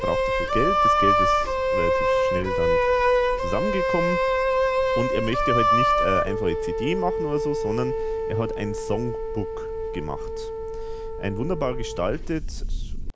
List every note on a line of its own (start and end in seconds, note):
0.00 0.48 C5
0.48 1.45 D5
1.45 2.42 C5
2.44 3.38 B4
3.38 5.31 C5
5.32 6.26 D5
6.26 12.07 A4